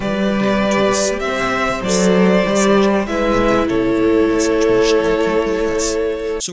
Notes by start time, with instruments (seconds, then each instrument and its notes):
0.00 cello G3, viola G4, violin B4 D5
1.19 cello C4, violin C5 E5
1.82 cello F#3, viola A4, violin D5
2.46 cello G3, viola G4
3.06 cello G#3, viola E4, violin B4 E5
3.66 cello A3, violin A4 C#5